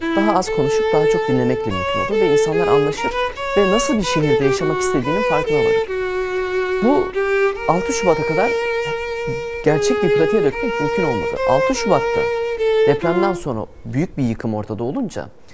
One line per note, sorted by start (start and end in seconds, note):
0.00 0.42 E4
0.45 1.69 A4
1.69 2.10 C#5
2.10 2.52 A4
2.52 2.94 G#4
2.97 3.11 A#4
3.11 3.32 B4
3.36 3.99 C#5
4.02 4.21 B4
4.21 4.42 A4
4.42 4.59 G4
4.59 5.01 F#4
5.03 5.45 B4
5.45 5.86 A4
5.87 7.13 F#4
7.13 7.55 G4
7.55 9.65 A#4
9.65 10.49 G#4
10.51 11.35 A#4
11.36 11.74 C5
11.74 12.57 A#4
12.57 12.99 A4
13.01 13.43 F4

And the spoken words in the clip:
daha az konuşup daha çok dinlemekle mümkün olur ve insanlar anlaşır ve nasıl bir şehirde yaşamak istediğinin farkına varır. Bu 6 Şubat'a kadar gerçek bir pratiğe dökmek mümkün olmadı. 6 Şubat'ta depremden sonra büyük bir yıkım ortada olunca